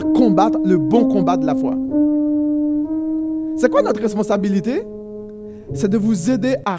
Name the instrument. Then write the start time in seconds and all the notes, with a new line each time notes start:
tuba
0.00 D#4
0.93 C4
1.90 D4
2.84 D#4
3.77 G#3
5.70 C#3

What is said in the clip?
combattre le bon combat de la foi. C'est quoi notre responsabilité? C'est de vous aider à